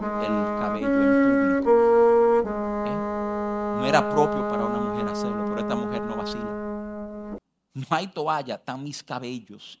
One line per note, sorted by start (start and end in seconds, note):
0.00 0.79 G#3
0.79 1.61 C#4
1.64 2.43 A#3
2.43 7.36 G#3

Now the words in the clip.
el cabello en público. ¿eh? No era propio para una mujer hacerlo, pero esta mujer no vacila. No hay toalla, están mis cabellos.